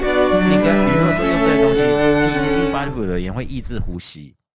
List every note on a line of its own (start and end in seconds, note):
0.00 0.31 B3
0.00 1.21 D4
0.00 0.58 F#4
0.00 0.60 D5
0.31 0.60 F#3
0.60 0.89 G3
0.60 1.19 B4
0.60 1.73 E5
0.90 1.17 E3
1.17 1.75 A3
1.17 1.76 C#4
1.17 2.95 A4
1.73 2.94 D3
1.73 2.33 D4
1.73 2.89 F#5
2.33 2.92 C#4